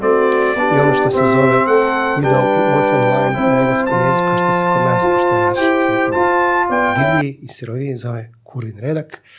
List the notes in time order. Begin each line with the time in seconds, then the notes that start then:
0.00 A3 C4 F#4 D5
0.55 B3 D4 G4
1.11 C4 E5
1.66 A3 A4 F#5
2.22 G3 D4 B4 G5
3.33 C4 E4 C5
3.85 F3 F4 A5
5.02 F4
5.55 E4 G4 G5
6.11 F4 A5
6.67 B3 D5 G5
6.95 C#4 E4 E5